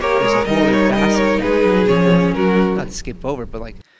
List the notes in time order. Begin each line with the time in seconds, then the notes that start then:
0.00 A#3 G4 A#4 C#5
0.21 G#3 G#4
0.45 G3 D#4 A#4 D#5
0.72 C#5
0.92 D#4 A#4 D#5
1.16 C#5
1.40 G#3 G#4 B4
1.64 F#3
1.87 F3 C#4 C#5
2.33 F#3 F#4 A#4